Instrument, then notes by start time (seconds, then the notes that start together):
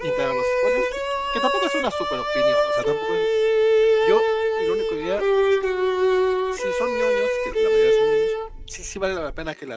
violin
0.00 B4
0.91 C#5
1.90 D5
2.83 A4
5.19 G4
5.63 F#4
6.58 B4
7.53 A4